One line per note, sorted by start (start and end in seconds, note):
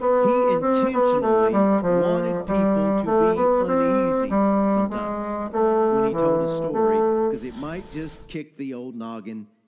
0.00 0.60 B3
0.60 0.91 C4
0.92 1.21 B3
1.21 1.51 A3
1.51 1.81 G3
1.81 2.43 F3
2.47 3.05 G3
3.05 3.35 A3
3.35 3.65 B3
3.66 4.27 C4
4.29 4.89 G3
4.89 5.50 G#3
5.52 6.11 A3
6.11 6.72 E3
6.72 7.33 A3